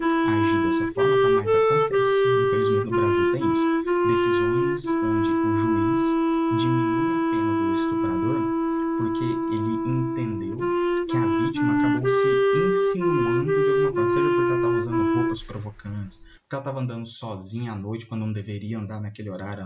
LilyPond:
\new Staff \with { instrumentName = "clarinet" } { \time 4/4 \tempo 4 = 125 e'2 g'4 a'4 | g'2 f'4 e'4 | f'2 e'2~ | e'1~ |
e'1~ | e'2 f'4 e'4 | d'4 g'2 f'4 | g'4 f'2 e'4 | }